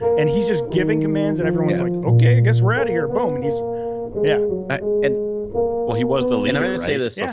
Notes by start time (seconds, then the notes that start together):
0.00 A#3
0.70 D#3
1.41 F3
2.06 A#2
2.76 A#3
3.09 B3
3.42 A#3
4.14 G#3
4.48 F#3
4.80 G#3
5.54 A#3
6.18 B3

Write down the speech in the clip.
and he's just giving commands, and everyone's Yeah. like, "Okay, I guess we're out of here." Boom, and he's, yeah. I- and well, he was the leader. And I'm gonna right? say this- Yeah.